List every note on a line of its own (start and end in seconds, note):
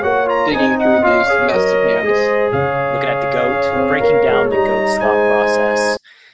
0.00 0.53 A#3
0.00 0.27 F#4
0.00 0.50 C#5
0.00 0.27 F#5
0.27 0.51 F4
0.27 0.53 A#5
0.53 1.04 C4
0.53 1.01 D#4
0.53 1.26 D#5
0.53 0.77 G#5
0.79 1.04 F#5
1.01 1.52 C#4
1.01 1.26 F4
1.01 1.50 F5
1.26 1.53 G#4
1.26 2.00 C#5
1.50 2.01 F#3
1.50 2.02 A#4
1.50 2.49 D#5
2.02 2.51 G#3
2.02 3.99 G#4
2.02 2.52 C5
2.52 3.47 C#3
2.52 5.00 C#5
2.52 4.50 F5
3.47 3.72 C#4
3.74 3.99 C4
3.99 4.25 A#3
3.99 4.49 A#4
4.28 4.51 G#3
4.49 5.00 G3
4.49 5.97 D#4
4.49 4.99 A#5
4.99 5.97 G#3
4.99 5.97 C5
4.99 5.97 G#5